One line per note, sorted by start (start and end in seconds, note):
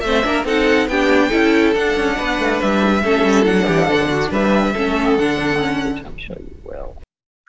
0.00 0.23 A3
0.00 0.23 C4
0.00 0.24 C5
0.00 0.43 E5
0.23 0.44 A#3
0.23 0.44 D4
0.23 0.45 A#4
0.44 0.87 C4
0.44 0.88 D#4
0.44 0.88 A4
0.44 0.88 F#5
0.87 1.30 B3
0.87 1.30 D4
0.87 1.28 G4
0.87 1.73 G5
1.28 1.75 C#4
1.28 1.73 E4
1.28 2.14 A4
1.73 3.02 D4
1.73 1.96 D4
1.73 2.60 F#5
1.96 2.18 C#4
2.16 2.39 B3
2.16 3.02 B4
2.39 2.60 A3
2.60 3.03 G3
2.60 3.44 E5
3.03 3.23 A3
3.03 3.44 C#4
3.03 3.66 A4
3.23 3.45 G3
3.44 3.66 F#3
3.44 4.73 D4
3.44 4.30 F#5
3.66 3.88 E3
3.66 3.86 G4
3.86 4.31 D3
3.86 4.08 A4
4.09 4.30 F#4
4.30 4.73 G3
4.30 4.72 B4
4.30 5.17 E5
4.72 5.18 A3
4.72 5.18 C#4
4.72 6.01 A4
5.17 6.03 D3
5.17 5.57 D4
5.17 6.02 F#5
5.57 6.00 C#4